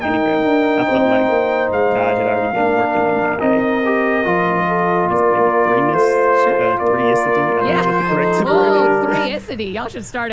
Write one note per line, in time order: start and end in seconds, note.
0.00 2.53 D#4
0.00 0.44 D#4
0.00 0.85 A#4
0.00 1.69 G5
0.44 0.87 D4
0.85 1.28 C4
0.85 2.54 C5
1.28 1.70 A#3
1.71 2.53 G#3
1.71 3.40 F5
2.53 3.37 A#3
2.53 3.38 D4
2.53 4.67 A#4
3.40 4.24 C4
3.40 3.82 D#4
3.40 5.09 D#5
3.84 4.24 G4
4.24 5.09 F3
4.24 8.04 F4
4.67 5.10 A4
5.09 5.92 A#3
5.09 5.91 A#4
5.09 5.93 D5
5.91 6.77 A3
5.91 6.76 C5
5.91 6.78 C5
6.78 7.65 A#3
6.78 8.06 A#4
6.78 7.60 D5
7.60 8.47 F3
7.60 8.45 C5
8.05 8.47 D#4
8.05 8.45 A4
8.45 9.32 G3
8.45 9.32 D4
8.45 9.30 G4
8.45 9.31 A#4